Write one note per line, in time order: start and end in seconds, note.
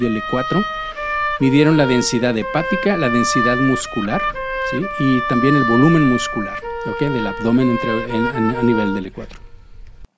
0.00 0.95 D#5
0.95 1.40 D5
1.40 2.37 A#4
2.40 2.88 C5
2.88 3.83 D5
3.83 4.07 D#5
4.09 4.33 D5
4.34 4.81 C5
4.81 6.62 D5
6.62 7.59 A#4
7.59 8.07 C5
8.08 8.32 A#4
8.33 8.53 A4
8.53 9.01 A#4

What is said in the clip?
y L4. Midieron la densidad hepática, la densidad muscular, y también el volumen muscular del abdomen entre, a nivel del E4.